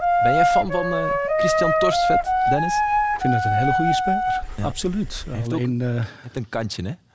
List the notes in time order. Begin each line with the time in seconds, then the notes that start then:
0.00 F5
0.68 C#5
1.28 D#5
1.90 F5
2.24 F#5
2.55 G#5
3.18 F#5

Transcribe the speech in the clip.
ben jij fan van eh, Christian Torstvet, Dennis? Ik vind het een hele goede speler. Ja. Absoluut. heeft Alleen, eh, Het een kantje, hè?